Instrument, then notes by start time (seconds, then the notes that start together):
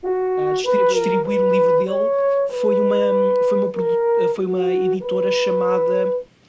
horn
0.03 F#4
0.64 B4
0.93 A#4
1.25 B4
1.87 C#5
2.50 B4
3.74 A#4
4.37 F#4
5.00 B4